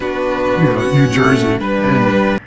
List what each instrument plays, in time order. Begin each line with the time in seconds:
0.00 cello B3, viola D4, violin F#4 B4
0.77 viola C#4, violin F#5
1.20 cello A3
1.59 cello G3, viola D4, violin B4